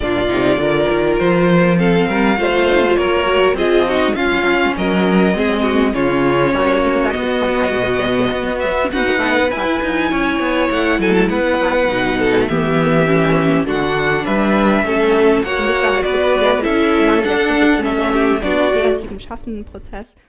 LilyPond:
<<
  \new Staff \with { instrumentName = "violin" } { \time 4/4 \tempo 4 = 101 d''2 c''4 f''4~ | f''4 cis''4 dis''4 f''4 | dis''2 cis''2 | dis''2~ dis''8 e''8 fis''4 |
gis''2 fis''8 gis''16 a''16 fis''4~ | fis''4 e''2 fis''4 | e''2 fis''4 d''4 | e''4 fis''4 e''4 d''4 | }
  \new Staff \with { instrumentName = "violin" } { \time 4/4 f'4 ais'2 a'8 ais'8 | c''4 ais'4 gis'8 fis'8 f'4 | ais'4 gis'8 fis'8 f'4 fis'4~ | fis'2. b'4~ |
b'4 cis''4. a'8 b'4~ | b'8 a'8 g'2 fis'4 | b'4 a'4 cis''4 b'4 | a'2~ a'8 g'8 fis'4 | }
  \new Staff \with { instrumentName = "viola" } { \time 4/4 d'8 dis'8 f'2 c'4 | f'4. fis'8 f'8 dis'8 cis'4~ | cis'4 c'4 cis'2 | b2. fis'8 dis'8 |
e'1 | dis'4 b4 cis'4 d'4~ | d'4 cis'4 fis'2 | e'4 d'4 cis'4 d'8 fis'8 | }
  \new Staff \with { instrumentName = "cello" } { \time 4/4 ais,8 c8 d8 dis8 f4. g8 | a4 ais4 c'4 cis'4 | fis4 gis4 cis4 ais4 | b4 b,4 b4 dis'8 b8 |
e'8 dis'8 cis'8 b8 a8 fis8 b4 | b,4 e2 d4 | g4 a4 ais4 b4 | cis'4 d'4 a4 b8 a8 | }
>>